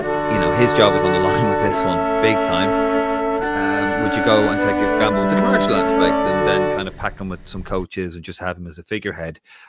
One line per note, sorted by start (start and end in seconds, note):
0.00 1.70 D3
0.00 1.70 F#4
0.00 4.56 A4
0.00 1.71 D5
1.71 3.42 A3
1.71 3.41 C#4
1.71 3.39 E5
3.39 3.98 D4
3.39 5.69 D4
3.39 5.09 F#5
3.98 4.54 C#4
4.55 4.84 B3
4.55 5.71 B4
4.85 5.12 A3
5.11 5.68 G3
5.11 5.96 E5
5.68 6.23 A3
5.68 6.25 C#4
5.68 6.85 A4
5.96 6.80 D5
6.23 6.80 D3
6.23 6.81 F#4